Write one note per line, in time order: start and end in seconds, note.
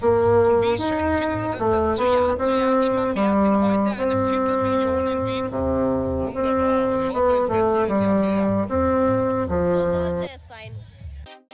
0.01 0.78 A#3
0.78 1.57 D#4
1.59 1.97 A3
1.97 2.36 B3
2.38 3.14 C4
3.14 3.93 G3
3.97 5.50 C4
5.50 6.29 C3
6.34 7.13 C4
7.13 7.47 B3
7.47 7.87 A3
7.88 8.67 G3
8.68 9.47 C4
9.48 10.27 F3